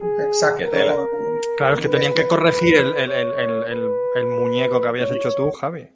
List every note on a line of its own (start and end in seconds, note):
0.00 0.61 G#4
0.64 1.84 A#4
1.84 3.06 B4
3.06 3.68 C#5
3.70 4.93 B4
4.97 5.54 C#5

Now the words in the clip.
Exacto. Claro, es que tenían que corregir el, el, el, el, el- el muñeco que habías hecho tú, Javi.